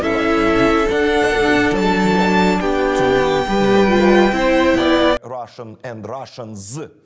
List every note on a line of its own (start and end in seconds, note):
0.00 0.86 C#4
0.00 0.87 E4
0.00 2.59 A4
0.00 0.87 E5
0.89 3.46 D4
0.89 1.74 D4
0.89 1.75 F#5
1.74 2.59 F#3
1.74 2.60 A5
2.60 3.46 B3
2.60 3.45 G4
2.60 5.17 G5
3.47 4.32 G3
3.47 3.88 G4
3.47 4.34 B4
3.88 4.31 F4
4.31 4.74 C4
4.31 5.17 E4
4.31 4.76 C5
4.74 5.17 B3
4.74 5.17 D5